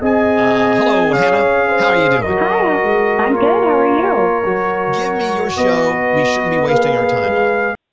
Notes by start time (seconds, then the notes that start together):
0.00 C4 G#4 D#5 G#5
1.10 C#4 C#5 F5
1.67 C5
2.20 F#4 A#4 D#5
2.27 F#3
2.82 G#3
3.31 A#3 F4 C#5
4.44 F#3 F#4
5.56 B3 B4 D#5
6.65 A#3 G#4 F5
7.22 G#3